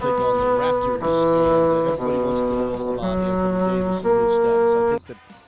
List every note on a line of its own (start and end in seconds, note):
0.00 0.99 B3
1.00 1.97 E3
1.97 2.97 B2
3.01 4.01 F#3
4.03 4.98 A#3